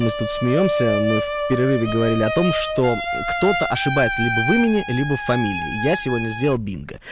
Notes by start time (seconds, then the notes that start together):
0.00 D5
1.84 D#5
2.83 F5
3.74 G5
4.67 G#5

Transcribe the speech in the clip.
мы тут смеемся. Мы в перерыве говорили о том, что кто-то ошибается либо в имени, либо в фамилии. Я сегодня сделал бинго.